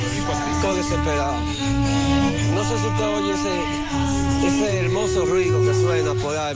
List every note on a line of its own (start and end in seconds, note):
0.00 1.56 D4
1.57 2.32 C#4
2.32 3.88 D4
3.89 4.67 C#4
4.68 6.24 F#4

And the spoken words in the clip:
estoy desesperado. No sé si usted oye ese, ese hermoso ruido que suena por ahí.